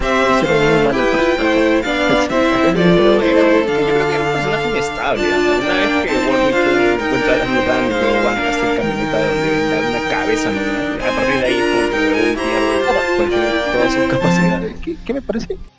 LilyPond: <<
  \new Staff \with { instrumentName = "violin" } { \time 4/4 \tempo 4 = 131 e''4 f''4 g''2 | f''4 e''4 d''4 c''4 | f''2.~ f''16 a''8.~ | a''16 g''4 a''8 g''8 f''4 g''8.~ |
g''4~ g''16 f''2 g''8.~ | g''1 | gis''4 ais''4 g''8 gis''8 ais''4 | a''4 g''2 a''4 | }
  \new Staff \with { instrumentName = "violin" } { \time 4/4 c''2 b'4 c''4 | d''4 c''4 a'2~ | a'2.~ a'16 d''8.~ | d''4~ d''16 c''4. ais'4~ ais'16~ |
ais'16 c''2 ais'4.~ ais'16~ | ais'1 | c''4 ais'2 c''4~ | c''4 d''4 c''2 | }
  \new Staff \with { instrumentName = "viola" } { \time 4/4 g'4 a'4 g'8 f'8 e'4 | d'4 e'4 f'4 e'4 | d'2.~ d'16 f'8.~ | f'16 d'4 dis'4 f'4 dis'8.~ |
dis'2~ dis'16 d'4 dis'8.~ | dis'1~ | dis'4 f'4 dis'8 f'8 g'4~ | g'8 f'4 e'16 d'16 e'4 c'4 | }
  \new Staff \with { instrumentName = "cello" } { \time 4/4 c'4 a4 e'4 a4 | b4 c'4 f8 g8 a4 | d2.~ d16 d'8.~ | d'16 ais4 c'4 d'4 dis'8 d'16~ |
d'16 c'8 ais8 gis4 ais4 dis8.~ | dis2 dis'4 d'4 | c'4 d'4 dis'4 e'4 | f'4 ais4 c'4 f4 | }
>>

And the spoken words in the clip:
le hicieron muy mal al personaje. Sí, en vez de... Pero era un, es que yo creo que era un personaje inestable. O sea, una vez que Ward Michon encuentra a Danny Rand y luego van a esta camioneta donde ven la- una cabeza nomás, a partir de ahí es como que el huevón pierde cualquier, todas sus capacidades. ¿Qué, qué me parece?